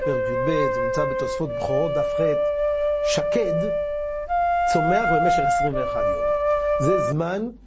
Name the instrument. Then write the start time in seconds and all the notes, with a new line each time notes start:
flute
0.00 C5
1.42 D5
4.27 F5
5.72 D5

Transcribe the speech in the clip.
פרק י"ב, זה נמצא בתוספות בכורות דף ח', שקד צומח במשך 21 יום. זה זמן